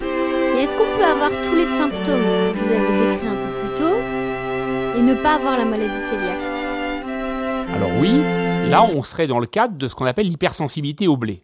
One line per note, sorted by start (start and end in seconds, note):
0.00 0.64 C4
0.00 0.62 E4
0.00 1.91 G4
0.00 0.62 C5
0.62 1.28 B3
0.62 1.26 D4
0.62 1.26 D5
1.28 1.90 C4
1.28 1.90 E5
1.90 2.54 F#3
1.90 2.54 A3
1.90 2.56 A4
1.90 2.54 D5
2.54 3.18 G3
2.54 3.18 D4
2.54 7.65 G4
2.54 3.18 B4
3.18 5.10 C3
3.18 5.73 C4
3.18 5.76 E5
5.12 5.75 C4
5.75 7.01 B3
5.75 7.02 D4
5.75 6.39 G5
6.39 7.03 F5
7.01 7.65 C4
7.01 8.93 C4
7.01 7.66 E5
7.65 8.93 F3
7.65 8.92 A4
7.65 8.94 F5